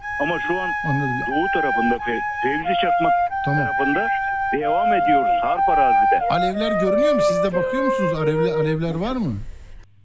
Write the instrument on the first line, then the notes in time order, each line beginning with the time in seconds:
flute
0.00 G#5
1.31 G5
1.98 G#5
2.63 F5
3.29 G5
4.60 F5
5.56 G5
6.19 F5
6.52 D#5
6.85 D5
7.51 C5
8.15 A#4